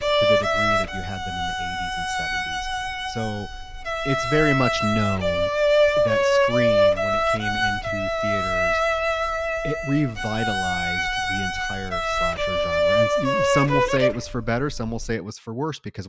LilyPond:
\new Staff \with { instrumentName = "violin" } { \time 4/4 \tempo 4 = 136 d''4 e''4 fis''2~ | fis''1~ | fis''8. e''2. d''16~ | d''4.~ d''16 cis''4 d''4 e''16~ |
e''8. fis''4 e''2~ e''16~ | e''2. fis''4~ | fis''2. e''4 | d''2 cis''4 b'8 cis''16 d''16 | }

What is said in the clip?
to the degree that you had them in the 80s and 70s. So it's very much known that Scream, when it came into theaters, it revitalized the entire slasher genre and some will say it was for better some will say it was for worse because